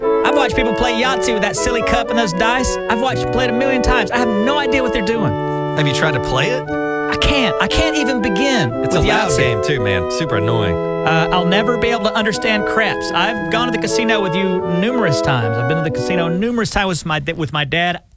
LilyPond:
<<
  \new Staff \with { instrumentName = "clarinet" } { \time 4/4 \tempo 4 = 117 a'8 b'8 cis''4 d''4 e''4 | d''8 cis''4. b'2 | d''4 cis''4 d''2~ | d''4 fis''4 e''4 fis''4 |
g''4 e''2 dis''4 | e''1 | fis''4 gis''2 cis''4~ | cis''8 d''8 e''4 fis''4 b'4 | }
  \new Staff \with { instrumentName = "saxophone" } { \time 4/4 e'4 a'2 b'8 cis''8 | b'4. ais'8 fis'2 | b'4 a'2.~ | a'4 d''2 c''8 b'8~ |
b'4 g'4 c''4 b'4~ | b'1~ | b'2. a'4~ | a'4 b'4 cis''4 fis'4 | }
  \new Staff \with { instrumentName = "horn" } { \time 4/4 cis'8 d'8 e'4 fis'4 e'8 cis'8 | d'8 e'8 fis'4 d'2 | f'8 e'4. fis'2~ | fis'4 a'2. |
g'8 fis'8 e'4 fis'2 | gis'1 | dis'4 e'2. | fis'4 e'4 cis'4 d'4 | }
  \new Staff \with { instrumentName = "tuba" } { \time 4/4 a2 fis4 gis8 ais8 | b4 fis4 b,4 b8 a8 | gis4 a4 d2~ | d4 d'4 cis'4 dis'4 |
e'4 c'4 a4 b4 | e2. gis4 | b8 a8 gis8 fis8 e4 a4 | gis8 fis8 gis4 ais4 b4 | }
>>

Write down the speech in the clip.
I've watched people play Yahtzee with that silly cup and those dice. I've watched them play it a million times. I have no idea what they're doing. Have you tried to play it? I can't. I can't even begin. It's with a loud Yahtzee. game, too, man. Super annoying. Uh, I'll never be able to understand craps. I've gone to the casino with you numerous times. I've been to the casino numerous times with my with my dad.